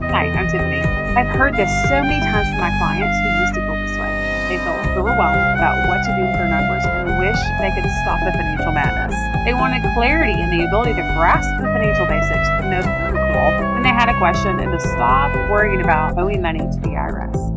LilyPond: \new Staff \with { instrumentName = "trumpet" } { \time 4/4 \tempo 4 = 119 dis''2. f''4 | g''4 gis''4 f''4 dis''4~ | dis''2 f''4 fis''4 | f''2 fis''8. gis''4~ gis''16~ |
gis''4 fis''4 gis''2~ | gis''4 fis''2 dis''4 | e''4 fis''8 e''8 dis''4 cis''4~ | cis''4 b'2. | }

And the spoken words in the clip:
Hi, I'm Tiffany. I've heard this so many times from my clients who used to feel this way. They felt overwhelmed about what to do with their numbers and wish they could stop the financial madness. They wanted clarity and the ability to grasp the financial basics, know the protocol when they had a question, and to stop worrying about owing money to the IRS.